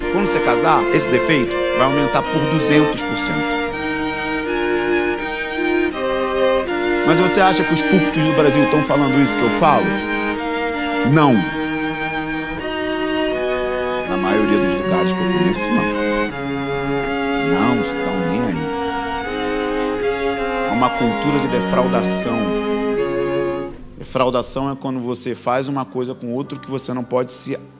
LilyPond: <<
  \new Staff \with { instrumentName = "violin" } { \time 4/4 \tempo 4 = 81 ais'4 c''4 d''4 dis''4 | f''4 g''4 gis''4 g''4 | dis''4 f''4 g''4 gis''4 | f''4 g''4 f''4 g''4~ |
g''4 ais''4 gis''2 | ais''4 gis''8 fis''8 f''2~ | f''4 fis''2 f''4~ | f''4 dis''2 cis''4 | }
  \new Staff \with { instrumentName = "violin" } { \time 4/4 f'2 c''8 ais'4 a'8 | ais'1 | c''4 ais'2 c''4 | ais'1~ |
ais'4 dis''2 cis''4~ | cis''4 c''4 gis'2~ | gis'4 ais'4 gis'2 | ais'2 gis'2 | }
  \new Staff \with { instrumentName = "viola" } { \time 4/4 d'4 f'2 dis'4 | d'4 dis'4 f'4 dis'8 f'8 | g'4 f'4 dis'8 d'8 dis'4 | d'4 dis'4. d'8 dis'4~ |
dis'4 fis'2 f'4 | fis'8 f'8 dis'4 cis'2~ | cis'2 dis'4 cis'4~ | cis'2 c'4 f'4 | }
  \new Staff \with { instrumentName = "cello" } { \time 4/4 ais4 a4 ais4 c'4 | ais4 dis'4 d'4 dis'4 | c'4 d'4 dis'4 c'4 | ais8 gis8 g8 gis8 ais4 dis4~ |
dis4 dis'4 b4 cis'4 | fis4 gis4 cis4 cis'4 | b4 ais4 c'4 cis'8 c'8 | ais8 gis8 fis4 gis4 cis4 | }
>>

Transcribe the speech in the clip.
Quando você casar, esse defeito vai aumentar por 200%. Mas você acha que os púlpitos do Brasil estão falando isso que eu falo? Não. Na maioria dos lugares que eu conheço, não. Não estão nem aí. Há uma cultura de defraudação. Defraudação é quando você faz uma coisa com outro que você não pode se